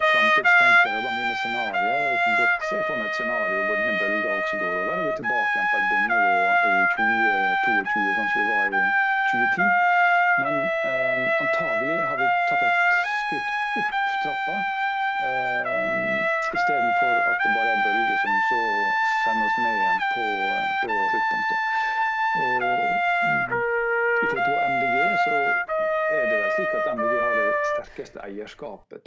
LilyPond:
\new Staff \with { instrumentName = "trumpet" } { \time 4/4 \tempo 4 = 69 dis''8 f''8 g''4 f''4 dis''4~ | dis''2 gis''4 f''4 | g''4 gis''4 g''4 f''4 | e''2 f''4 gis''4 |
g''2 e''4 f''4 | g''4 a''2 g''4 | a''2 f''4 ais'4 | f''4. dis''4. d''4 | }